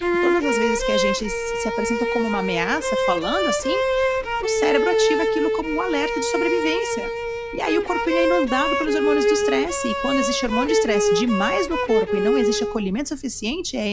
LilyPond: \new Staff \with { instrumentName = "violin" } { \time 4/4 \tempo 4 = 149 f'4 ais'4 c''4 ais'4~ | ais'2. c''4 | d''4 c''4. ais'8 a'4~ | a'2 ais'2~ |
ais'2. gis'8 ais'8 | c''4 cis''4 gis'2 | cis''2 b'8 a'8 gis'4 | cis''4 b'8 a'8 gis'2 | }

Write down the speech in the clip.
E todas as vezes que a gente se apresenta como uma ameaça, falando assim, o cérebro ativa aquilo como um alerta de sobrevivência. E aí o corpinho é inundado pelos hormônios do estresse. E quando existe hormônio de estresse demais no corpo e não existe acolhimento suficiente, aí